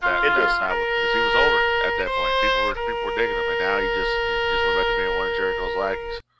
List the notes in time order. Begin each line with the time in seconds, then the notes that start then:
0.01 F4
0.69 A#4
2.05 C5
2.75 A#4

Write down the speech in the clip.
That it that's did. not what because he was over at that point. People were people were digging him, and now he just he just went back to being one of Jericho's lackeys.